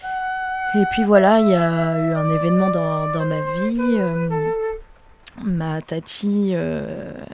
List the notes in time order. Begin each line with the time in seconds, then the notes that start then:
0.00 F#5
1.11 E5
2.14 D5
3.18 C5
3.77 B4
4.29 A4